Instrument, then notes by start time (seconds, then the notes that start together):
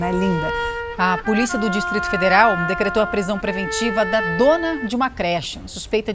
oboe
0.00 A#4
0.97 A4
1.24 G4
1.47 F4
3.43 A4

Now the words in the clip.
né? Linda. A Polícia do Distrito Federal decretou a prisão preventiva da dona de uma creche, suspeita